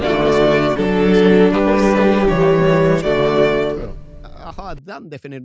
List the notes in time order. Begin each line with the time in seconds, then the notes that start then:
0.00 D3 A3 F#4 D5
0.76 F#3 D4 A4
1.52 G3 G4 B4
2.27 E3 G3 C#5
3.02 D3 A3 F#4 D5